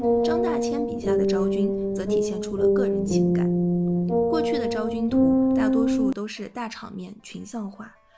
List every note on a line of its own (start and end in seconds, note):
0.00 1.02 A#3
1.05 2.06 G3
2.06 2.57 G#3
2.57 3.08 G3
3.09 4.09 F3
4.09 5.10 A#3
5.10 6.12 C4